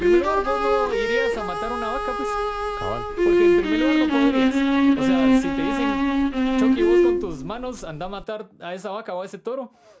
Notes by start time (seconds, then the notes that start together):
0.00 F4
0.24 G4
0.45 G#4
0.91 A#4
1.38 G#4
3.17 F4
3.64 D#4
4.09 C#4
4.31 C4
4.51 C#4
4.96 C4
5.41 C#4
6.32 C4
6.77 F4